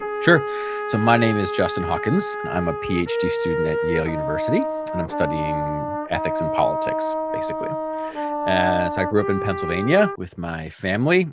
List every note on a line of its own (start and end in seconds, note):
0.00 3.04 G#4
3.05 4.06 A#4
4.06 5.08 D#4
5.09 6.10 D4
6.10 8.13 D#4
8.13 9.15 D4
9.17 10.16 G4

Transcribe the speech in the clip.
Sure. So my name is Justin Hawkins, and I'm a PhD student at Yale University, and I'm studying ethics and politics, basically. Uh, so I grew up in Pennsylvania with my family.